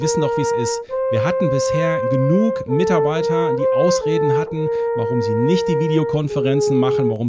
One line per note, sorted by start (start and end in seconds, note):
0.00 0.87 A#4
0.89 2.67 C5
2.67 3.12 A4
3.13 3.57 A#4
3.57 4.01 C5
4.01 4.45 A4
4.46 6.25 A#4
6.26 7.16 G#4